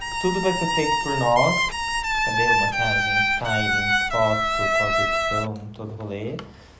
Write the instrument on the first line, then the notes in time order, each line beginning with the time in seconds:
violin
0.00 A#5
1.35 C6
1.71 A#5
2.03 A5
2.72 G5
3.44 F#5
4.10 E5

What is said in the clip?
Tudo vai ser feito por nós. Cabelo, maquiagem, styling, foto, pós-edição, todo rolê.